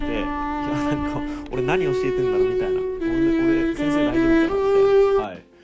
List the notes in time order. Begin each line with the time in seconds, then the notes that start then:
0.00 D4
1.53 F#4
3.00 E4
3.77 D4
4.12 E4
4.48 G4